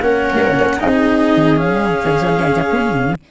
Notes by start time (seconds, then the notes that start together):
0.00 A#3 C#4 A#4 F#5
0.78 C4 D#4 G#4 D#5
1.56 C#4 F5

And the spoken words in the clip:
ค่ะเยอะเลยครับโอ้แต่ส่วนใหญ่จะผู้หญิง